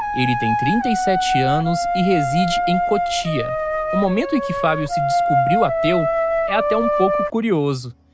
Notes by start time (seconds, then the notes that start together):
0.00 G#5
0.81 F#5
1.63 F5
3.24 D#5
4.06 C#5
4.88 F5
5.68 E5
6.48 D5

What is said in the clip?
Ele tem 37 anos e reside em Cotia. O momento em que Fábio se descobriu ateu é até um pouco curioso,